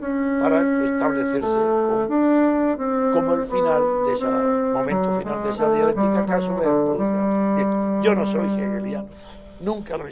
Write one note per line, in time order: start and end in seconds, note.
0.00 1.40 C#4
1.40 2.08 A3
2.08 2.77 D4
2.77 3.47 C4
3.49 4.19 B3
4.19 4.88 C4
4.89 5.23 F#3
5.23 5.56 G#3
5.56 5.91 A3
5.95 6.26 G3
6.26 6.61 F#3
6.62 6.97 D3
6.97 9.06 G3